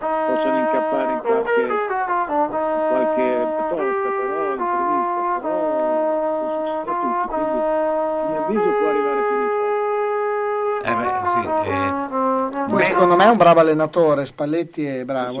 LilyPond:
\new Staff \with { instrumentName = "trombone" } { \time 4/4 \tempo 4 = 144 dis'2. ais8 ais'8 | gis'8 fis'8 f'8 d'8 dis'2~ | dis'4 g'2 f'4~ | f'4 dis'2.~ |
dis'8 f'4 dis'2~ dis'8~ | dis'8 gis'2.~ gis'8~ | gis'2 f'8 fis'8 f'8 dis'8 | cis'4 c'4 cis'8 dis'8 f'4 | }